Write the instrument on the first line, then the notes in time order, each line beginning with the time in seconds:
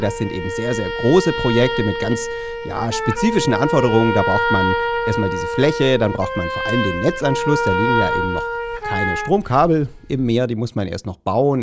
oboe
0.00 A#4
2.90 A4
3.15 A#4
6.20 C5
7.22 A#4
8.81 G#4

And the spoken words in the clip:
Das sind eben sehr, sehr große Projekte mit ganz ja, spezifischen Anforderungen. Da braucht man erstmal diese Fläche, dann braucht man vor allem den Netzanschluss. Da liegen ja eben noch keine Stromkabel im Meer, die muss man erst noch bauen,